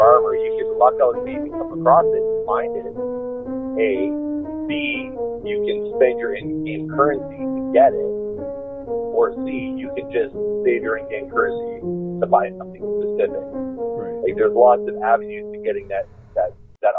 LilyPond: \new Staff \with { instrumentName = "tuba" } { \time 4/4 \tempo 4 = 122 a2~ a16 b16 c'16 d'16 e'8 e8 | a4 ais4 b4 c'4 | d'4 dis'8 d'8 c'8 ais8 gis4 | ais4 dis4 dis'8 cis'8 c'4 |
gis4 cis'4 ais4 c'4 | cis'4 gis4 cis'4 ais4 | f4 fis4 gis4 cis'8 c'8 | ais4 gis2. | }